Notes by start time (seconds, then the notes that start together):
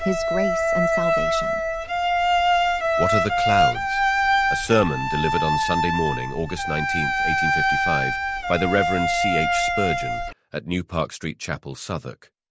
0.00 E5
1.87 F5
2.80 E5
3.29 F5
3.74 G5
4.69 A5
6.56 G5
8.42 F5